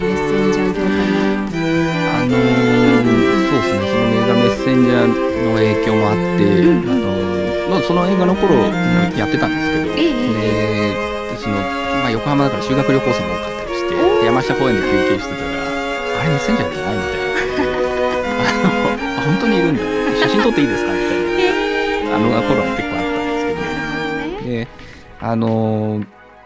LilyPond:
<<
  \new Staff \with { instrumentName = "violin" } { \time 4/4 \tempo 4 = 79 a'4 g'4 g''4 f''4 | e''4 d''4 c''2~ | c''4 d''2 dis''8 f''8 | g''4 dis''2 f''4 |
dis''2 cis''4 fis''4 | f''2 fis''4 dis''4 | f''4 g''4 gis''2 | g''4 f''2 g''4 | }
  \new Staff \with { instrumentName = "violin" } { \time 4/4 fis'4 d'4 b'4 a'4 | g'8 c''4 b'8 g'4 a'4~ | a'4 ais'2.~ | ais'4 c''2 cis''4 |
c''2 ais'4. c''8 | cis''2. b'4~ | b'4 ais'4 gis'4 ais'4~ | ais'4 c''4 ais'2 | }
  \new Staff \with { instrumentName = "viola" } { \time 4/4 d'4 b4 e'8 d'8 c'8 d'8 | e'8. f'16 g'4 e'2 | f'2. dis'4~ | dis'2 gis'2~ |
gis'2 f'4 fis'4 | gis'2 fis'2 | b4 cis'4 dis'4 f'4~ | f'8 dis'4 d'16 c'16 d'4 ais4 | }
  \new Staff \with { instrumentName = "cello" } { \time 4/4 d4 g4 e4 a8 b8 | c'4 g4 c'4 a4 | f4 ais4. gis8 g8 f8 | dis4 gis2 cis'4 |
gis2 ais4 dis'4 | cis'4 b4 ais4 b4 | gis4 ais4 c'4 d'4 | dis'4 gis4 ais4 dis4 | }
>>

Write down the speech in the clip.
メッセンジャー業界の。あのーうんうんうん、そうですね。そのメガメッセンジャーの影響もあって、うんうん、あのまあ、その映画の頃にやってたんですけど、えー、でそのまあ、横浜だから修学旅行生も多かったりして山下公園で休憩してたらあれメッセンジャーじゃないみたいな感じであのあ本当にいるんだ写真撮っていいですかみたいなのが、えー、あの頃は結構あったんですけど。なるほどね。であのー